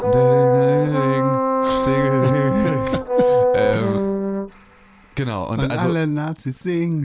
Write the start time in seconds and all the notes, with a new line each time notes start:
0.00 B3
0.89 C4
3.05 B3
3.76 G3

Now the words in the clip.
Ding, ding, ähm, genau und, Und also alle Nazis singen.